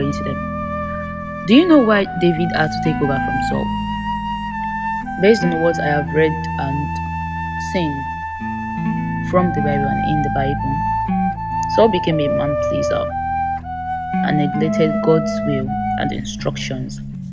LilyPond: \new Staff \with { instrumentName = "flute" } { \time 4/4 \tempo 4 = 119 d''2. cis''4 | fis''2 g''4 ais''4~ | ais''4 a''4 g''2 | a''1~ |
a''2~ a''8 g''4.~ | g''4 a''4 g''8 a''4. | d''2 g''4 fis''4~ | fis''4 e''2 fis''4 | }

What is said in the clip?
you today. Do you know why David had to take over from Saul? Based on what I have read and seen from the Bible and in the Bible, Saul became a man pleaser and neglected God's will and instructions.